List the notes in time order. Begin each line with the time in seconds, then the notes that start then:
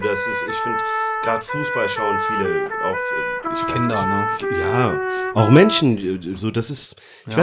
0.00 B4
0.47 A4
1.48 B4
1.95 A4
2.44 G4
2.69 A4
2.92 B4
3.44 E4
3.91 A4
4.41 G4
4.87 F#4
5.37 E4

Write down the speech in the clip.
Das ist, ich finde, gerade Fußball schauen viele auch, äh, ich weiß Kinder, nicht, ne? Ja, auch Menschen, äh, so, das ist, ich Ja.